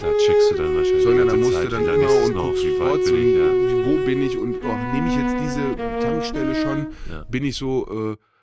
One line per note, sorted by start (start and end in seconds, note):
0.00 0.53 G#4
0.53 1.69 F#4
1.74 2.29 G#4
2.29 4.60 F#4
4.61 5.76 B3
5.77 6.33 A#3
6.33 6.91 D#4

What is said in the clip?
Da checkst du dann wahrscheinlich. Sondern da musst du dann immer und guckst Spots und ja. wo bin ich und oh, nehme ich jetzt diese Tankstelle schon? Ja. Bin ich so